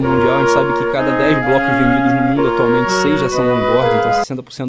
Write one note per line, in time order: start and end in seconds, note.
0.00 0.94 A#3
0.00 0.94 F4
0.00 0.96 A#4
0.00 0.95 C#5
0.94 1.42 C4
0.94 1.41 D#4
0.94 2.36 G#4
0.94 1.42 D#5
1.42 2.36 C#4
1.42 2.34 C#4
1.42 2.35 F5
2.34 2.83 A#3
2.34 2.81 F4
2.34 3.30 A#4
2.34 3.30 C#5
2.85 3.31 F#3
2.85 3.79 F#4
3.30 3.78 B3
3.30 4.24 B4
3.30 3.79 D#5
3.80 4.03 A#3
3.80 4.24 G#4
3.80 4.24 F5
4.03 4.24 G#3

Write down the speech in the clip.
mundial, a gente sabe que cada 10 blocos vendidos no mundo atualmente, 6 já são longboard, então 60%